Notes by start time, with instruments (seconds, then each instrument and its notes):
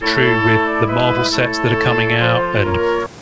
0.00 bassoon A2, clarinet E4, oboe A4, flute C#5
0.44 bassoon A3
0.65 flute D5
0.86 bassoon G#3, oboe B4, flute E5
1.30 bassoon A3, oboe A4, flute C#5
2.18 bassoon F3, clarinet F4, flute C5
2.62 bassoon A#3, oboe A#4, flute C#5